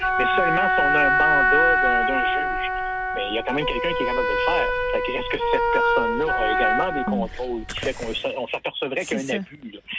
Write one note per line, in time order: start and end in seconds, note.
0.00 3.58 F#4
3.60 5.38 B4
5.38 6.25 A#4
6.25 7.15 F#4